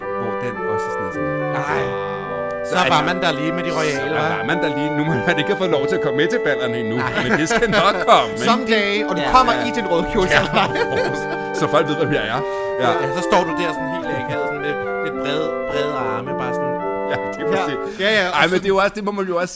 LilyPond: <<
  \new Staff \with { instrumentName = "trumpet" } { \time 4/4 \tempo 4 = 107 d''1~ | d''4 e''2 g''4 | fis''4 g''4 e''2~ | e''1 |
fis''2. g''4~ | g''2 ais''4 a''4~ | a''4 g''8 f''8 g''8 f''8 e''4~ | e''4 d''4 e''2 | }
  \new Staff \with { instrumentName = "horn" } { \time 4/4 b'4 a'8 b'8 c''4 b'4 | d''4 c''2 a'4~ | a'4 b'4 a'2~ | a'1~ |
a'2. ais'4~ | ais'2 d''4 c''4 | f''8 e''8 d''8 c''8 b'4 c''4~ | c''8 b'8 a'4 b'4 a'8 g'8 | }
  \new Staff \with { instrumentName = "trombone" } { \time 4/4 g'4 a'4 g'8 fis'8 g'4~ | g'2. e'4 | d'2 cis'2~ | cis'1 |
d'1~ | d'2 g'4 a'8 g'8 | f'8 e'8 d'4 g'2 | c'4 d'2 cis'4 | }
  \new Staff \with { instrumentName = "tuba" } { \time 4/4 g4 fis4 d4 g4 | b4 c'2 cis'4 | d'4 g4 a2~ | a1 |
d'2 d4 g4~ | g2 g'4 f'8 e'8 | d'8 c'8 b8 a8 g4 c'8 b8 | a8 g8 f4 g4 a4 | }
>>